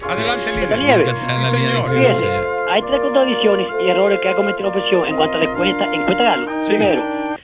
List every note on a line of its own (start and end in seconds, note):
0.00 0.91 C#4
0.00 6.47 F4
0.00 0.91 G#4
0.00 1.83 C#5
0.91 1.84 A#3
0.91 1.85 A#4
1.86 2.78 A3
1.86 2.79 C5
1.86 2.78 F5
2.79 3.69 A#3
2.79 3.71 A#4
2.79 3.67 D5
3.67 4.61 A3
3.67 4.59 C5
3.67 4.60 F5
4.59 5.07 A#3
4.59 7.36 A#4
4.59 5.08 D5
5.07 5.53 C4
5.07 5.55 D#5
5.54 6.45 D4
5.54 6.46 F5
6.45 7.36 D#4
6.45 6.93 D#4
6.45 7.36 G5
6.93 7.36 D4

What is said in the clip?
Adelante, líder. Nieves. Sí, señor. Fíjese, hay tres contradicciones y errores que ha cometido la oposición en cuanto a la encuesta, encuesta Galo. Sí. Primero,